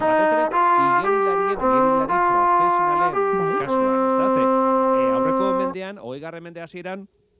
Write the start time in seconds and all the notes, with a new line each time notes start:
0.00 D#4
0.51 F4
1.04 G4
1.59 C4
2.08 F4
3.12 G4
3.65 C4